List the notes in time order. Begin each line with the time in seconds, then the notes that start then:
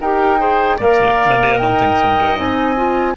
0.00 D#4 G4 A#4 G5
0.38 G#4 C5
0.76 A#3 A#4 D5 F5
1.55 D#4 D#5 G5
2.35 C4 D#4 G#5
2.76 F4